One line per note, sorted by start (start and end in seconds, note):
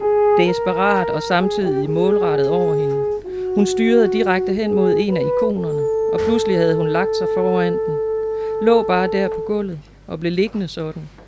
0.00 0.45 G#4
0.45 1.38 A#4
1.39 1.62 G#4
1.64 1.84 G4
1.84 3.22 G#4
3.24 4.60 F#4
4.60 5.06 G#4
5.08 5.54 B4
5.55 9.70 A4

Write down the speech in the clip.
desperat og samtidig målrettet over hende. Hun styrede direkte hen mod en af ikonerne, og pludselig havde hun lagt sig foran den. Lå bare der på gulvet og blev liggende sådan,